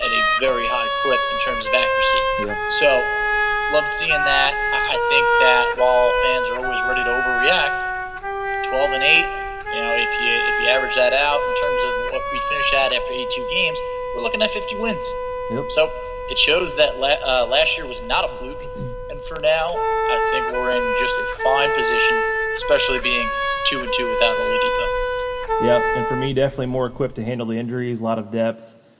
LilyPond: \new Staff \with { instrumentName = "oboe" } { \time 4/4 \tempo 4 = 73 dis''8 cis''4. c''4 gis'4~ | gis'4 fis'8 gis'8 ais'4 b'4 | fis'2 g'4.~ g'16 gis'16~ | gis'4.~ gis'16 b'4 cis''4 b'16~ |
b'1~ | b'1 | a'4 b'4 a'4. b'8 | cis''4 b'2 a'4 | }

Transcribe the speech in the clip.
at a very high clip in terms of accuracy. Yeah. So, loved seeing that. I, I think that while fans are always ready to overreact, 12 and 8, you know, if you if you average that out in terms of what we finished at after 82 games, we're looking at 50 wins. Yep. So, it shows that la- uh, last year was not a fluke. And for now, I think we're in just a fine position, especially being two and two without Oladipo. Yeah, and for me, definitely more equipped to handle the injuries, a lot of depth.